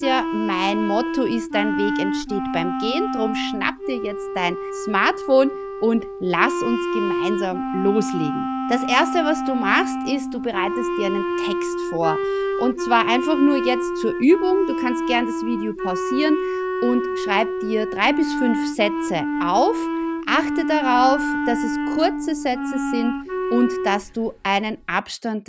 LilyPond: \new Staff \with { instrumentName = "clarinet" } { \time 4/4 \tempo 4 = 80 e'2 d'4 c'4~ | c'4 g'2.~ | g'8 f'4. c'2~ | c'2 f'2 |
g'4 f'2 e'4~ | e'4 fis'2. | d'4 e'8 d'8 e'4 d'4~ | d'2 cis'4 fis'4 | }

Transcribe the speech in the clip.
ja, mein Motto ist, dein Weg entsteht beim Gehen. Drum schnapp dir jetzt dein Smartphone und lass uns gemeinsam loslegen. Das erste, was du machst, ist, du bereitest dir einen Text vor. Und zwar einfach nur jetzt zur Übung. Du kannst gern das Video pausieren und schreib dir drei bis fünf Sätze auf. Achte darauf, dass es kurze Sätze sind und dass du einen Abstand